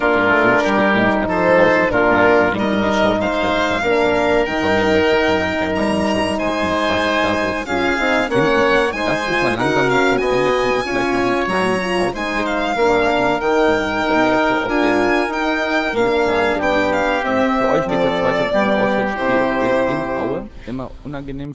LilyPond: <<
  \new Staff \with { instrumentName = "violin" } { \time 4/4 \tempo 4 = 94 ais'2 c''4 ais'4 | dis''4 f''2 g''4~ | g''4 ais''4 gis''2 | f''4 fis''4 gis''4 fis''8 f''8 |
gis''2 ais''4 gis''8 f''8~ | f''4 g''2 gis''4 | g''4 f''4 g''8 f''8 e''4 | d''2 c''2 | }
  \new Staff \with { instrumentName = "oboe" } { \time 4/4 f'4 g'4 a'4 f'4 | ais'4 c''4 ais'2~ | ais'2 c''2 | gis'4 cis''4 c''4 ais'4 |
dis''4 cis''2 c''4 | ais'1~ | ais'4. gis'8 g'2 | a'4 g'2. | }
  \new Staff \with { instrumentName = "horn" } { \time 4/4 d'4. dis'4. d'4 | dis'2 d'4 dis'4~ | dis'1 | f'8 dis'8 cis'4 dis'8 f'8 fis'4~ |
fis'4 f'4 fis'8 f'8 dis'4 | d'4 dis'2 f'4 | dis'4 d'2 c'4~ | c'4 b4 e'2 | }
  \new Staff \with { instrumentName = "bassoon" } { \time 4/4 ais8 a8 g4 f4 ais,4 | g4 gis4 ais4 dis4~ | dis4 g4 gis2 | cis'8 c'8 ais4 gis4 dis'8 cis'8 |
b4 cis'4 fis4 gis4 | ais4 dis4 dis'4 d'4 | dis'4 ais4 b4 c'4 | f4 g4 c2 | }
>>